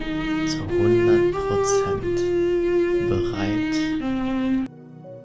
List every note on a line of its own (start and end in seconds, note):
0.00 0.66 D#4
0.69 1.32 F4
1.32 1.99 G4
2.02 3.34 F4
3.34 4.00 D#4
4.00 4.66 C4